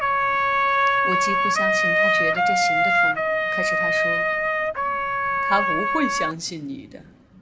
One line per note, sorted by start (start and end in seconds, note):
0.00 1.55 C#5
1.55 2.34 D#5
2.35 3.14 F5
3.15 4.73 D#5
4.75 6.31 C#5